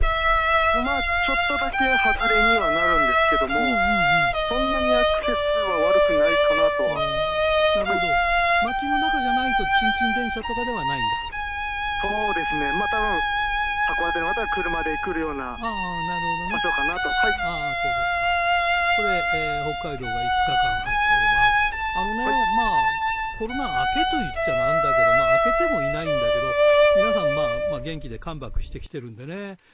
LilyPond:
\new Staff \with { instrumentName = "violin" } { \time 4/4 \tempo 4 = 69 e''4 f''4 g''8 f''8 e''4 | f''4 dis''4 d''2 | dis''4 f''4 g''2 | ais''4 gis''2.~ |
gis''2 ais''4 gis''8 fis''8 | f''2. fis''4 | gis''4 a''2 fis''4 | e''2 d''2 | }